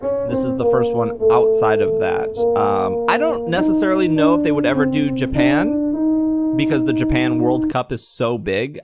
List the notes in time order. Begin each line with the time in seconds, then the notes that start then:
0.01 C#4
0.30 C4
0.60 A#3
1.19 A3
2.36 A#3
3.56 D#4
4.16 D4
4.74 C4
5.35 D4
5.93 D#4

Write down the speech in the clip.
This is the first one outside of that. Um, I don't necessarily know if they would ever do Japan because the Japan World Cup is so big.